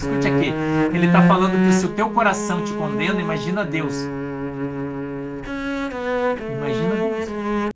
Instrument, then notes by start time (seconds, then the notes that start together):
cello
0.01 C#3
0.45 D#3
0.91 F3
1.36 F#3
1.82 G#3
3.62 C#3
5.45 C#4
5.91 B3
6.39 A3
7.27 G#3